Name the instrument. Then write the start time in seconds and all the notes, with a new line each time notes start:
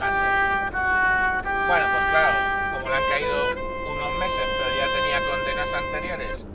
oboe
0.00 G4
0.72 F#4
1.43 G4
2.84 C5
3.21 B4
3.55 C5